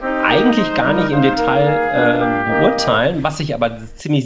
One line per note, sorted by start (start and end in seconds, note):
0.00 0.28 C4
0.00 1.91 D#4
0.00 0.55 G4
0.00 1.10 D#5
0.29 0.54 A#3
0.54 0.81 G#3
0.54 0.83 C5
0.83 1.10 G3
0.83 1.10 A#4
1.10 1.36 G#3
1.10 1.36 C5
1.10 2.45 F5
1.36 1.90 A#3
1.36 1.64 A#4
1.65 2.19 G#4
1.91 2.47 A#2
1.91 2.46 D4
2.19 3.00 G4
2.45 3.01 D#3
2.45 3.01 A#3
2.45 3.00 D#5